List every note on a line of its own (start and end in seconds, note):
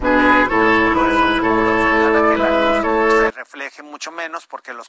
0.00 0.47 B2
0.00 0.48 D4
0.00 0.49 G#4
0.00 0.48 B4
0.48 0.94 A2
0.48 3.30 E4
0.48 0.96 A4
0.48 0.94 C#5
0.94 1.41 G#2
0.94 1.41 B4
0.94 1.42 B4
1.41 1.88 A2
1.41 2.35 A4
1.41 2.13 C#5
1.90 2.36 A3
2.13 2.36 D5
2.35 2.84 G#3
2.35 2.82 B4
2.35 2.82 E5
2.82 3.30 A3
2.82 3.30 A4
2.82 3.30 C#5